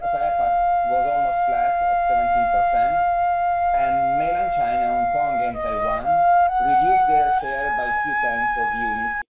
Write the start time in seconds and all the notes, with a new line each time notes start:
0.00 F5
5.53 D#5
6.03 F5
6.48 F#5
7.39 G#5